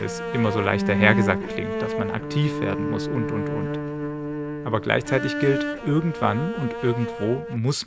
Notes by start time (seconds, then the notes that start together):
0.00 A#3
0.69 G3
1.46 A3
2.17 D3
5.05 D4
5.77 A#3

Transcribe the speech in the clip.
es immer so leicht dahergesagt klingt, dass man aktiv werden muss und und und. Aber gleichzeitig gilt, irgendwann und irgendwo muss